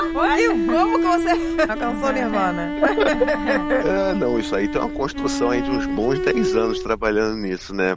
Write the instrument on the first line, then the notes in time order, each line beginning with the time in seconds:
viola
0.00 E4
1.73 D4
5.14 C#4
6.02 F#4